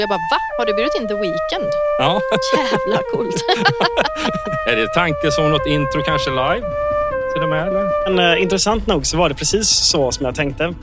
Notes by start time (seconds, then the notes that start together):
0.00 A5
0.50 D5
1.01 D#5
1.53 D5
2.03 C5
3.04 A#4
4.04 D#5
5.08 D5
5.57 C5
6.60 D5
7.10 C5
7.63 D5
8.12 A#4